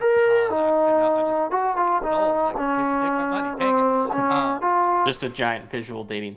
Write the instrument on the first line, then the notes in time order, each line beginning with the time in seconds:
trombone
0.00 A#4
0.50 D#4
1.50 F#4
1.76 F4
2.02 D#4
2.57 C#4
3.57 C4
4.12 C#4
4.61 F4